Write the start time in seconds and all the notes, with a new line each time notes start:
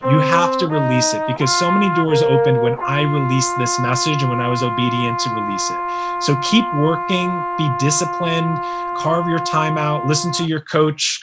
0.02 C4
0.69 D#4
1.40 F4
2.07 A#3
2.80 F4